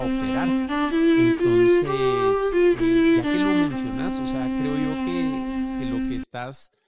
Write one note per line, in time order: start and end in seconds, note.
0.00 0.68 C4
0.68 0.91 D4
0.91 1.37 E4
1.39 1.85 F4
1.86 2.52 G4
2.52 2.75 F4
2.79 3.22 E4
3.22 3.68 D4
3.70 6.23 C4